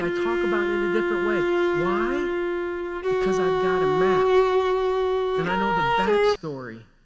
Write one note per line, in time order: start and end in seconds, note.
0.00 3.02 F4
3.02 5.45 F#4
5.47 6.07 A#4
6.07 6.36 G#4